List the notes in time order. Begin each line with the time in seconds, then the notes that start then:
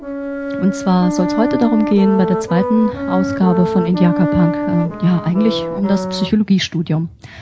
0.00 C#4
0.99 D4
1.95 A3
2.47 B3
2.93 C#4
3.40 A3
3.93 D4
4.88 G#3
5.32 E3
5.82 F#3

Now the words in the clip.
Und zwar soll es heute darum gehen, bei der zweiten Ausgabe von Indiaka Punk, äh, ja, eigentlich um das Psychologiestudium.